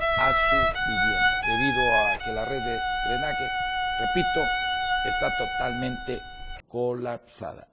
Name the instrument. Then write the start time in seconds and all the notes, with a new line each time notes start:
violin
0.00 E5
0.74 F#5
1.42 G#5
2.20 F#5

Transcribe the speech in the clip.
a su vivienda, debido a que la red de drenaje, repito, está totalmente colapsada.